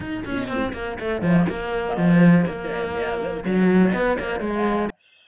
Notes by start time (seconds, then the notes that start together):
0.00 D#4
0.25 C#4
0.47 C4
0.73 A#3
0.99 A3
1.21 F3
1.48 A#3
1.96 F3
2.45 A#3
3.44 F#3
3.93 B3
4.19 A#3
4.39 G#3